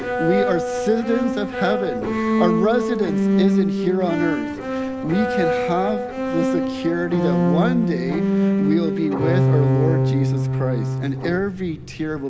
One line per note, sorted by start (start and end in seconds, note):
0.00 1.01 B3
1.01 1.52 C4
1.52 2.02 B3
2.05 3.06 A3
3.06 4.07 G3
4.07 4.58 D4
4.59 5.09 C4
5.11 6.11 B3
6.11 7.11 C4
7.11 8.12 F3
8.12 9.13 G3
9.19 11.22 C3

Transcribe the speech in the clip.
"We are citizens of heaven. Our residence isn't here on earth. We can have the security that one day we'll be with our Lord Jesus Christ, and every tear will